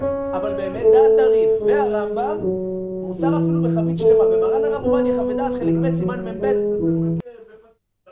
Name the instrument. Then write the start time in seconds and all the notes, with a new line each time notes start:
tuba
0.00 C#4
0.81 A3
1.59 G#3
2.40 F#3
3.18 E3
3.99 A3
4.84 B3
5.61 E3
5.99 F#3
6.39 G#3
6.79 E3